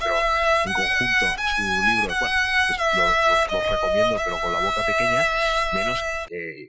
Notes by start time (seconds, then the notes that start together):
0.00 E5
0.66 F#5
1.37 G#5
2.09 F#5
2.77 E5
3.49 D#5
4.17 E5